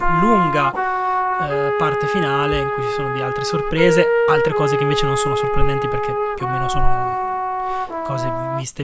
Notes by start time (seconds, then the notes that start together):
0.00 F4
0.76 F#4
1.49 G#4
3.76 A#4
4.50 G#4
6.39 F#4
7.89 E4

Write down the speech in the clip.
lunga eh, parte finale in cui ci sono di altre sorprese, altre cose che invece non sono sorprendenti perché più o meno sono cose viste